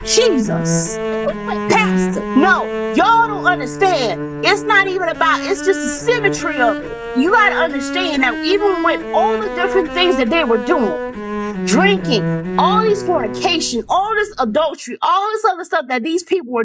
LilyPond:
\new Staff \with { instrumentName = "cello" } { \time 4/4 \tempo 4 = 140 a4 e4 a4 gis4 | fis4 gis4 a4 d4~ | d1 | cis'4 d'4 d4 d'4 |
ais4 b4 cis'4 dis'4 | e'4 a4 b4 c'4 | b2 gis4 fis4 | e4 fis4 b,2 | }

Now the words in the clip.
Jesus. Pastor, no, y'all don't understand. It's not even about, it's just the symmetry of it. You got to understand that even with all the different things that they were doing, drinking, all these fornication, all this adultery, all this other stuff that these people were